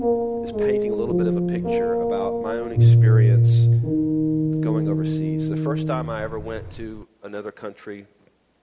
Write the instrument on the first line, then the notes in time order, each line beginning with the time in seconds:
tuba
0.00 A#3
0.53 G#3
1.09 F3
1.64 A#3
2.75 A#2
3.83 D#3